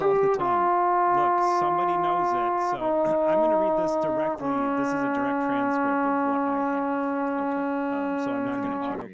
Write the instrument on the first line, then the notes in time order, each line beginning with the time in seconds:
trombone
0.00 G4
0.39 F4
2.79 D#4
4.39 C#4